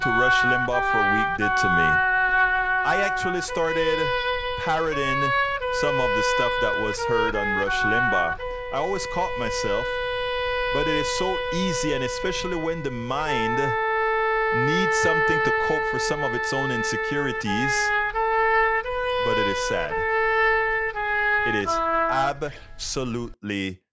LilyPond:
\new Staff \with { instrumentName = "oboe" } { \time 4/4 \tempo 4 = 86 fis'4 g'4 fis'2~ | fis'4 b'2 cis''4 | b'2 ais'8 gis'8 fis'4 | b'1~ |
b'2. a'4~ | a'1~ | a'4 gis'4 a'4 b'4~ | b'8 a'4. gis'4 e'4 | }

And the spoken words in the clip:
to Rush Limbaugh for a week did to me. I actually started parroting some of the stuff that was heard on Rush Limbaugh. I always caught myself but it is so easy, and especially when the mind needs something to cope for some of its own insecurities. But it is sad. It is absolutely